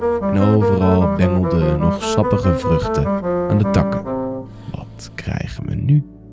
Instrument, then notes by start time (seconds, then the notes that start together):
bassoon
0.00 A#3
0.20 G3
0.38 C4
0.59 A#3
0.79 A3
0.99 G3
1.19 F3
1.42 E3
1.59 F3
1.78 G3
2.00 A3
2.21 B3
2.42 C4
2.61 B3
2.82 A3
3.03 G3
3.21 F3
3.62 G3
4.03 C3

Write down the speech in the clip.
en overal bengelden nog sappige vruchten aan de takken. Wat krijgen we nu?